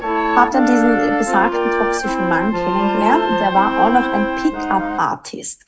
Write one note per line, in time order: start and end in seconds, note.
0.00 0.51 A3
0.00 0.50 E4
0.00 0.50 C#5
0.00 0.51 A5
0.50 1.25 D4
0.50 1.51 A4
0.50 1.51 F5
1.25 1.50 C4
1.25 2.00 F4
1.51 2.01 A#3
1.51 2.01 D5
1.51 2.51 G5
2.01 2.52 C4
2.01 2.50 E4
2.01 4.99 C5
2.50 2.77 F3
2.50 3.50 F4
2.50 3.50 A5
2.78 3.03 G3
3.03 3.28 A3
3.28 3.53 F3
3.50 4.50 C4
3.50 4.50 E4
3.50 4.50 G5
4.50 4.99 G#3
4.50 4.99 D#4
4.50 4.78 F#5
4.78 4.88 F5
4.88 4.99 F#5